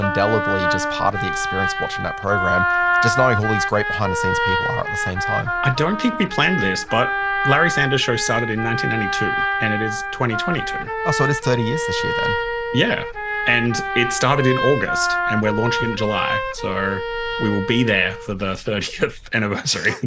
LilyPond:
\new Staff \with { instrumentName = "oboe" } { \time 4/4 \tempo 4 = 105 d'2 g'2 | f'2 g'8 gis'8 ais'4~ | ais'8 gis'8 g'8 f'8 dis'4 gis'4 | g'2 gis'4 g'4~ |
g'2 f'8 g'8 a'4 | ais'2. gis'4 | g'4 c''4 f'4 ais'4 | c''4 ais'2. | }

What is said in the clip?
indelibly just part of the experience watching that program, just knowing who all these great behind the scenes people are at the same time. I don't think we planned this, but Larry Sanders show started in 1992 and it is 2022. Oh, so it is 30 years this year then. Yeah. And it started in August and we're launching it in July. So we will be there for the 30th anniversary.